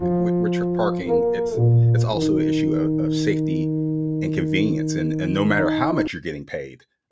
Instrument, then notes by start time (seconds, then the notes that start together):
tuba
0.00 F3
1.06 A#3
1.56 A#2
2.13 D#3
5.53 D#4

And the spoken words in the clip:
with, with, truck parking, it's it's also an issue of, of, safety and convenience, and and no matter how much you're getting paid,